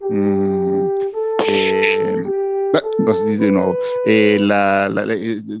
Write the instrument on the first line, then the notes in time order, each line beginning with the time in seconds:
horn
0.00 G4
1.13 A4
2.24 G4
2.81 A4
3.39 B4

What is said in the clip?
Mm. E, beh, lo sentite di nuovo. E la, la, la